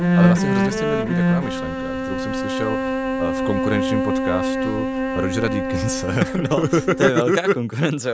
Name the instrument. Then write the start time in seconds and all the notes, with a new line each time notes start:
cello
0.00 F3
0.38 G3
0.70 A3
1.08 F3
1.41 C4